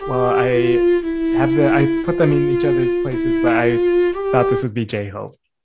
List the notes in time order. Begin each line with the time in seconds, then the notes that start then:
0.00 G4
0.52 F4
1.03 E4
2.05 F4
3.12 E4
3.63 F4
4.13 G4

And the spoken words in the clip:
Well, I have the I put them in each other's places, but I thought this would be J Hope.